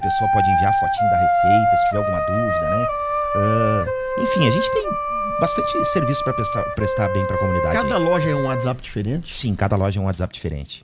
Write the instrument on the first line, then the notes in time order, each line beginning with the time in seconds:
flute
0.00 G5
0.96 F5
1.92 D#5
2.88 D5
3.85 C5
4.83 D5
6.78 C5